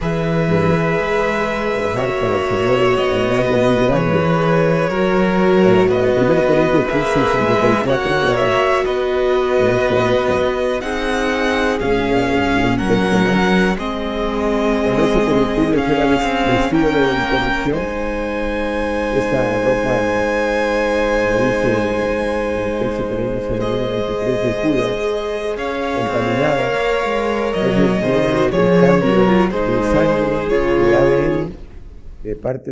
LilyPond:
<<
  \new Staff \with { instrumentName = "violin" } { \time 4/4 \tempo 4 = 61 e''2. dis''4 | cis''2 dis''4 e''4 | fis''8 e''8 dis''2 fis''4 | f''4 fis''4 dis''2 |
f''4 g''4 gis''2~ | gis''1 | dis''2 f''2 | dis''4 cis''8 ais'8 c''4 cis''4 | }
  \new Staff \with { instrumentName = "violin" } { \time 4/4 b'2 cis''4. b'8~ | b'4 ais'4 b'2 | cis''4 b'2 gis'4~ | gis'4 ais'4 gis'2~ |
gis'4 ais'4 c''2~ | c''1~ | c''2 cis''2~ | cis''8 c''8 cis''4 gis'2 | }
  \new Staff \with { instrumentName = "viola" } { \time 4/4 gis'2 fis'2 | gis'4 fis'2 gis'4 | fis'2. dis'4 | cis'2 c'2 |
cis'2 dis'2~ | dis'1 | gis'2. ais'4~ | ais'8 gis'16 fis'16 gis'8 fis'16 f'16 dis'4 f'4 | }
  \new Staff \with { instrumentName = "cello" } { \time 4/4 e4 gis4 ais4 b4 | e4 fis4 b4 ais8 gis8 | ais4 b2 c'4 | cis'4 fis4 gis2 |
cis'8 c'8 ais4 gis2~ | gis1~ | gis2 cis'8 c'8 ais8 gis8 | fis8 dis8 f8 fis8 gis4 cis4 | }
>>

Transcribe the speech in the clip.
de trabajar para el Señor en, algo muy grande. 1 ah, Corintios 15, 54, ya con esto vamos a terminar y un texto más. Cuando ese corruptible fuera vestido de incorrupción, esta ropa, como dice el texto que leímos en el 1.23 de Judas, contaminada, entonces viene el cambio de sangre, de ADN, de parte